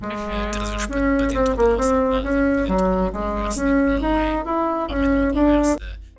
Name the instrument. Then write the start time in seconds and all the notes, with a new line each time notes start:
bassoon
0.01 G#3
0.88 C#4
1.33 C4
1.57 A#3
1.77 C4
2.23 C#4
2.68 F#3
3.13 G#3
3.55 C#4
4.00 D#4
4.45 E4
4.89 C#4
5.33 D4